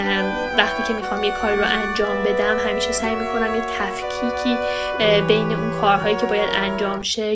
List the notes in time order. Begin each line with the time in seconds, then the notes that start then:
0.00 B3 D4 B4 G5
0.52 E4 C#5
1.00 F#4 D5 F#5
1.51 A3
2.00 G#3 B3 E5
3.00 A#3 F#4 C#5
4.00 B3 B4 D5
4.99 E3 G4 C#5
5.99 F#3 F#4 A#4
6.50 E4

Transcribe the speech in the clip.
وقتی که می‌خوام یه کاری رو انجام بدم همیشه سعی می‌کنم یه تفکیکی بین اون کارهایی که باید انجام شه